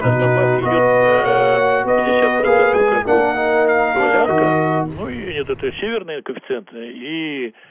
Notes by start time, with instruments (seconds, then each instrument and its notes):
0.00 tuba B2, trombone D#4, horn F#4, trumpet B4
0.61 tuba B3, trombone F#4, horn B4, trumpet D#5
1.23 tuba A#3, horn C#5, trumpet F#5
1.84 tuba B3, horn B4, trumpet D#5
2.44 tuba A#3, trombone G#4, trumpet F5
2.72 tuba G#3, trumpet G#5
3.05 tuba A#3, trombone D4, horn A#4, trumpet F#5
3.35 trombone D#4
3.67 trumpet F5
3.98 trombone D4
4.25 tuba D#3, trombone F#4, trumpet D#5